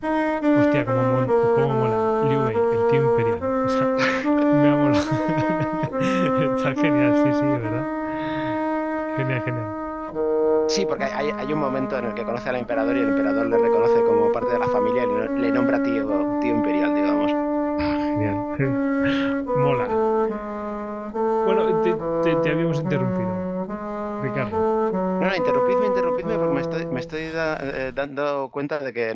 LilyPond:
\new Staff \with { instrumentName = "bassoon" } { \time 4/4 \tempo 4 = 71 dis'8 d'8 c'8 ais8 a4 ais4 | c'4 d'4 dis'4 c'4 | d'4 dis'2. | dis4 gis2 cis'4 |
ais4 b4 cis'4 d'4~ | d'2 cis'4 b8 a8 | gis4 a4 e4 fis4 | gis4 a8 fis8 b4 e4 | }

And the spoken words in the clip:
Hostia, cómo, mon- cómo mola. Liu Bei, el tío imperial. O sea, me ha molado. Está genial, sí, sí, de verdad. Genial, genial. Sí, porque hay, hay un momento en el que conoce al emperador y el emperador le reconoce como parte de la familia y le, le nombra tío, tío imperial, digamos. Ah, genial. Mola. Bueno, te, te- te habíamos interrumpido, Ricardo. No, no, interrumpidme, interrumpidme porque me estoy, me estoy da- eh, dando cuenta de que